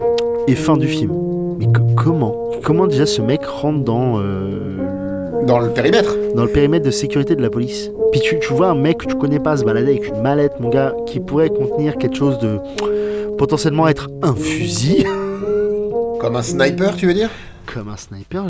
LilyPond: \new Staff \with { instrumentName = "tuba" } { \time 4/4 \tempo 4 = 113 ais4 dis4 f4 ais,4 | ais4 gis4 cis'4 cis4~ | cis4 cis'4 ais4 gis4~ | gis2. a4 |
ais4 c'4 gis4 cis'4 | ais4 fis8 gis8 ais8 c'8 cis'4 | gis2 cis4 dis8 f8 | g4 gis4 ais4 f4 | }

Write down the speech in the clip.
et fin du film. Mais co- comment? Comment déjà ce mec rentre dans euh, le- Dans le périmètre. dans le périmètre de sécurité de la police? Puis tu, tu vois un mec que tu connais pas se balader avec une mallette, mon gars, qui pourrait contenir quelque chose de potentiellement être un fusil, Comme un sniper, tu veux dire? Comme un sniper,